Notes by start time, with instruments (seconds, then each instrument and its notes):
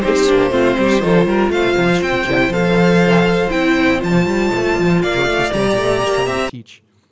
0.00 cello C4, viola D#4, violin G4 C5
0.27 cello A#3, viola D4
0.50 cello A3, viola C4, violin F4
0.78 cello G3, violin G4
0.99 cello F3, viola F4, violin A4
1.25 cello G3, violin A#4
1.49 cello A3, violin C5 F5
1.77 cello F3
2.01 cello C4, violin G5
2.25 cello C3, viola E4
2.48 cello F3, viola A4, violin F5
3.49 cello C4, viola E4, violin G5
3.98 cello F3, viola F4, violin A5
4.25 cello G3
4.54 cello A3
4.79 cello F3
5.02 cello A#3, violin D5 F5
5.25 cello A3
5.51 cello G3, viola G4, violin A#5
5.77 cello A3
6.02 cello A#3
6.25 cello C4, violin E5